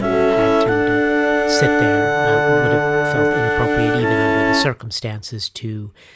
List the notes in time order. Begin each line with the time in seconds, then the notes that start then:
0.00 C#4 F#4 A4 E5
0.33 E4
0.67 D4 F#5
2.03 D3
3.32 D4
3.98 C#4 E4 A5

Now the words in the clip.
I would have had to to sit there. I would have felt inappropriate even under the circumstances to